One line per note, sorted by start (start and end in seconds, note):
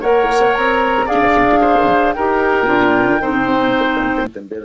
0.00 0.55 A#3
0.00 1.07 A#4
0.00 1.05 C#5
0.00 0.54 F#5
0.54 1.09 C4
0.54 1.07 A#5
1.05 2.16 D4
1.05 2.14 G#4
1.05 1.59 D5
1.05 2.12 F5
1.60 2.14 C5
2.12 2.66 D#4
2.12 2.66 G4
2.12 3.21 A#4
2.12 4.27 G5
2.66 3.20 D4
2.66 3.20 F4
3.21 4.27 C4
3.21 4.27 D#4
3.21 4.27 C5